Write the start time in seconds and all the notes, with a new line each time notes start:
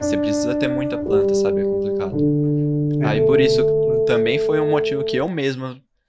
0.00 D4
1.06 G3
2.12 D3
3.13 A3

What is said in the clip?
Você precisa ter muita planta, sabe? É complicado. É Aí por isso planta. Também foi um motivo que eu mesmo